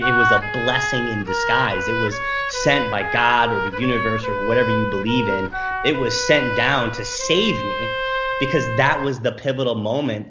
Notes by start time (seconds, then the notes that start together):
0.01 F#4
0.40 G#4
1.26 A#4
1.70 B4
2.10 C#5
2.53 B4
2.98 G#4
3.38 A#4
3.72 B4
3.80 C#5
4.22 B4
5.06 A#4
5.51 F#4
5.92 B4
7.18 C5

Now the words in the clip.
it was a blessing in disguise. It was sent by God or the universe or whatever you believe in. It was sent down to save me because that was the pivotal moment.